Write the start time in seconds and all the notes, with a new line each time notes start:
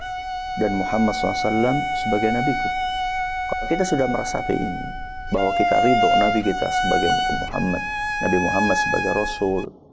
0.00 F#5
5.37 F5
6.42 F#5
7.52 G#5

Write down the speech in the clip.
Dan Muhammad SAW sebagai nabiku. Kalau kita sudah merasapi ini, bahwa kita ridho Nabi kita sebagai Muhammad, Nabi Muhammad sebagai Rasul,